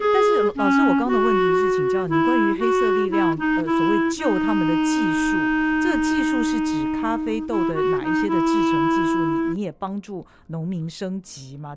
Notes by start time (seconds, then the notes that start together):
0.00 G#4
0.55 C#4
1.05 F#4
2.07 E4
2.57 F#4
3.08 E4
3.37 D#4
3.63 E4
4.16 D#4
7.49 E4
7.73 F#4
8.00 D#4
8.26 E4